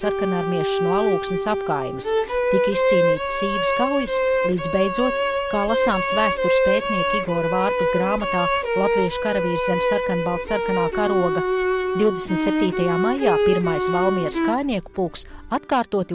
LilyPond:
\new Staff \with { instrumentName = "violin" } { \time 4/4 \tempo 4 = 132 g'1~ | g'8 a'8 b'4 c''4 cis''4~ | cis''4 c''4 cis''2~ | cis''8 c''8 cis''4 c''4 cis''4 |
b'2 cis''4 ais'4 | b'2. ais'4 | fis'2. dis'4 | fis'4 gis'4 fis'4. e'8 | }